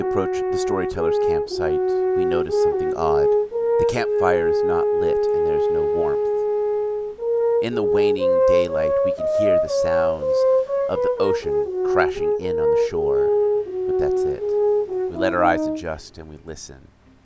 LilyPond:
\new Staff \with { instrumentName = "horn" } { \time 4/4 \tempo 4 = 121 fis'2 gis'4 fis'4~ | fis'4 gis'8 fis'8 gis'4 ais'4 | gis'1~ | gis'2~ gis'8 ais'4 gis'8~ |
gis'8 c''4 cis''4 dis''4 cis''8~ | cis''8 c''4 cis''8 b'8 ais'8 gis'8 fis'8~ | fis'8 gis'8 ais'4 gis'4. fis'8~ | fis'4 gis'4 fis'8 e'8 dis'4 | }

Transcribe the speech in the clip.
approach the storyteller's campsite, we notice something odd. The campfire is not lit and there's no warmth. In the waning daylight, we can hear the sounds of the ocean crashing in on the shore, but that's it. We let our eyes adjust and we listen